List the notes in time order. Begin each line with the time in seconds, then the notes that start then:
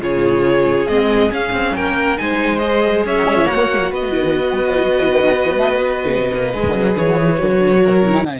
0.00 C#3 F4 G#4 C#5
0.87 G#3 C4 D#5
1.30 C#4 F5
1.52 C4
1.74 A#3 A#4 G5
2.16 G#3 D#4 C5 G#5
2.58 G#4 D#5
3.05 C#4 C#5 E5
3.46 A#3 F#4 F#5
3.91 B3 B4 D#5
6.33 A#3
6.53 G#3 G#4
6.74 F#3
6.97 E3 C#5
7.38 F#3 F#4
7.83 A#4
8.05 E4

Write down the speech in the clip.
Veremos y ojalá sea Ojalá, manera. ojalá. Con la Bueno, mitad. después in- Sí. desde el punto de vista internacional, eh, bueno, lo que tuvo mucho ruido esta semana